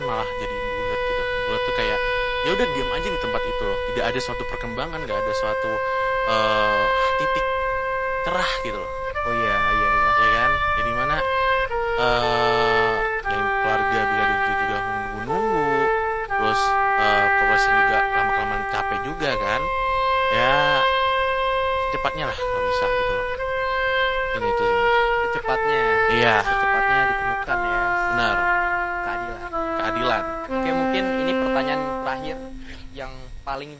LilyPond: \new Staff \with { instrumentName = "oboe" } { \time 4/4 \tempo 4 = 59 b'1~ | b'4 c''2.~ | c''4 d''2 c''8 ais'8 | a'4 g'2 a'4 |
g'2. c''4~ | c''2 b'4 c''4 | ais'4 a'4 g'4 f'4~ | f'4 e'4 c'2 | }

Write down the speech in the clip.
malah jadi bulat gitu. Bulat tuh kayak ya udah diam aja di tempat itu loh. Tidak ada suatu perkembangan nggak ada suatu eh titik cerah gitu loh. Oh iya iya iya. ya kan? Ya di mana eh yang keluarga brigadir J juga menunggu-nunggu terus eh kepolisian juga lama kelamaan capek juga kan? Ya secepatnya lah kalau bisa gitu loh. Ini itu sih mas Secepatnya, iya. Secepatnya ditemukan ya. Benar. Keadilan. keadilan. Oke mungkin ini pertanyaan terakhir yang paling